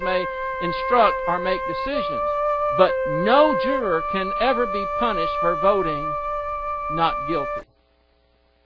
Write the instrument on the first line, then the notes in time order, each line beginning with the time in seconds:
flute
0.00 C5
1.91 D5
2.87 C5
3.81 D5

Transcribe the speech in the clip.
may instruct or make decisions. But no juror can ever be punished for voting not guilty.